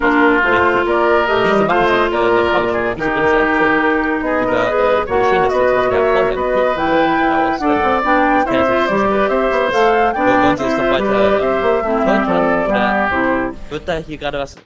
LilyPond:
<<
  \new Staff \with { instrumentName = "flute" } { \time 4/4 \tempo 4 = 142 ais'4 c''4 d''4 dis''4 | f''8 dis''8 d''2 ais'4~ | ais'2 dis''2 | fis''4 dis''4 e''4 dis''4 |
g''2 fis''4 g''4 | e''4 d''4 e''4 f''4 | g''4 e''4 d''4 e''4~ | e''4 d''2 c''4 | }
  \new Staff \with { instrumentName = "oboe" } { \time 4/4 f'2 ais'2 | c''4 ais'4. gis'8 g'4~ | g'2 gis'8 ais'8 b'4 | cis''4 b'4 cis''4 b'4~ |
b'2 d''2 | c''4. b'8 c''2 | d''4 c''4 b'4 c''4 | e'8 g'8 a'4 g'2 | }
  \new Staff \with { instrumentName = "clarinet" } { \time 4/4 d'4 f'2 g'4 | f'2. dis'4~ | dis'2. gis'4 | fis'1 |
e'2 a'4 d'4 | e'8 f'8 g'2 a'4 | d'4 e'8 f'8 g'2 | c'2 b4 e'4 | }
  \new Staff \with { instrumentName = "bassoon" } { \time 4/4 ais4 a4 ais4 a8 g8 | a4 ais4 ais,4 dis4~ | dis2 b2 | ais4 b4 ais4 b4 |
e4 e'4 d'8 c'8 b4 | c'4 g4 c'8 b8 a4 | b4 c'4 g4 c'8 ais8 | a8 g8 f4 g4 c4 | }
>>